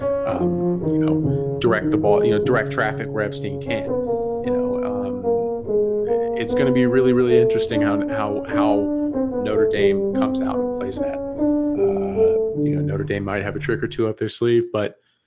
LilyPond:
\new Staff \with { instrumentName = "tuba" } { \time 4/4 \tempo 4 = 148 cis'4 f4 dis4 cis4 | fis8 dis8 gis4 cis2~ | cis4 cis'8 b8 ais4 b4~ | b4 ais4 gis4 ais4 |
b2 a4 d'4 | cis'4 d'4. c'8 b8 a8 | g4 c'4 b4 cis'4 | d'4 g4 a4 d4 | }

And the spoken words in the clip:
um, you know direct the ball, you know, direct traffic where Epstein can't. You know, um, it's going to be really really interesting how how how Notre Dame comes out and plays that. Uh, you know, Notre Dame might have a trick or two up their sleeve, but